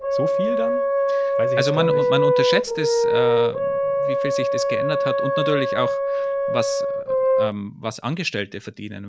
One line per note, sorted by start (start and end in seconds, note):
0.00 1.75 C#5
1.75 2.63 B4
2.67 3.53 A#4
3.53 7.06 C#5
7.06 7.50 C5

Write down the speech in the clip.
So viel dann? also man, man unterschätzt es, äh, wie viel sich das geändert hat und natürlich auch, was, äh, ähm, was Angestellte verdienen.